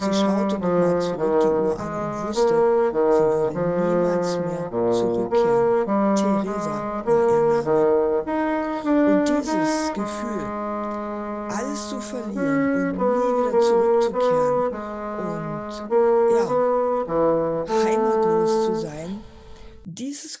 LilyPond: \new Staff \with { instrumentName = "bassoon" } { \time 4/4 \tempo 4 = 102 g4 f4 dis4 gis4 | ais4 dis4 f2 | ais,4 ais4 g4 gis4 | ais4 dis4 dis'4 d'4 |
dis'4 gis2.~ | gis4 cis'4 b4 ais4 | b4 gis2 ais4 | b4 e4 a2 | }